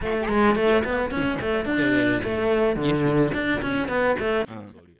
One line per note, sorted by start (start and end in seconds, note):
0.01 0.27 A3
0.27 0.55 G#3
0.55 0.83 A3
0.84 1.10 B3
1.10 1.38 C#4
1.40 1.65 A3
1.65 2.20 D4
2.23 2.76 A3
2.76 3.31 D3
3.33 3.61 D4
3.61 3.88 C#4
3.88 4.16 B3
4.19 4.45 A3